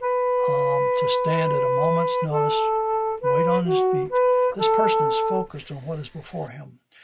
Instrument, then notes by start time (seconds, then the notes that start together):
saxophone
0.00 B4
2.28 A4
3.20 B4
3.62 F#4
4.09 B4
4.57 A4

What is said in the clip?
um, to stand at a moment's notice, wait on his feet. This person is focused on what is before him.